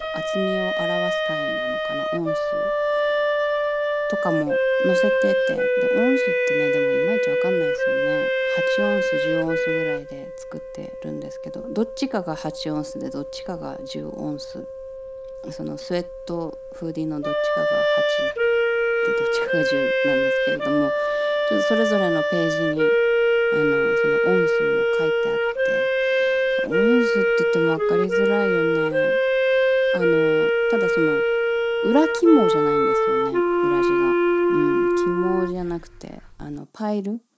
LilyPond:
\new Staff \with { instrumentName = "clarinet" } { \time 4/4 \tempo 4 = 54 dis''2 d''2 | c''4 b'2 c''4~ | c''8 b'8 c''2.~ | c''2.~ c''8 d''8~ |
d''8 ais'4 c''4 d''4.~ | d''8 ais'2~ ais'8 c''4 | ais'4 gis'16 ais'8. c''4 ais'4~ | ais'4 a'4 f'2 | }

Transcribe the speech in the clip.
厚みを表す単位なのかな？オンスとかも載せててでオンスってねでもいまいち分かんないですよね。8オンス10オンスぐらいで作ってるんですけどどっちかが8オンスでどっちかが10オンス そのスウェットフーディーのどっちかが8 でどっちかが10なんですけれども ちょっとそれぞれのページにあのそのオンスも書いてあってオンスって言っても分かりづらいよね。あのただその裏肝じゃないんですよね裏地が。うん肝じゃなくてあのパイル、